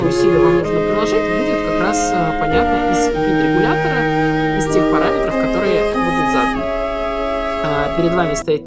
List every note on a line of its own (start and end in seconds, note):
0.00 0.62 C#3
0.00 0.63 F4
0.00 0.64 G#4
0.00 0.62 C#5
0.62 2.49 G#3
0.62 2.49 D#4
0.62 2.50 C5
0.62 1.85 D#5
1.85 3.10 F5
2.49 3.13 A#3
2.49 3.12 D4
2.49 5.30 A#4
3.13 4.69 D#3
3.13 4.66 D#4
3.13 4.69 G5
4.66 5.00 D#4
4.66 5.28 G4
4.66 5.94 D#5
5.00 5.31 C#4
5.30 5.62 C4
5.30 8.42 G#4
5.30 5.92 C5
5.64 5.93 G#3
5.93 6.55 C4
5.93 6.54 D#5
5.93 6.57 G#5
6.54 8.42 C#4
6.54 8.41 C#5
6.54 8.42 E5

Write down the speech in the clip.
усилие вам нужно приложить, будет как раз э, понятно из PID-регулятора, из тех параметров, которые будут заданы. А, перед вами стоит